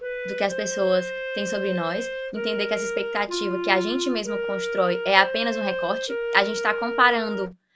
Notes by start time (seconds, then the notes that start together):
0.00 B4
0.47 C5
2.34 A#4
3.28 F4
4.24 A#4
5.14 C5
6.07 A#4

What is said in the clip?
do que as pessoas têm sobre nós, entender que essa expectativa que a gente mesmo constrói é apenas um recorte, a gente está comparando.